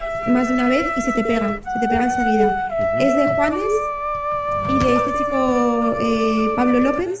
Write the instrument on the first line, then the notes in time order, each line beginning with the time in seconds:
flute
0.00 E5
1.63 F#5
2.69 E5
3.50 D5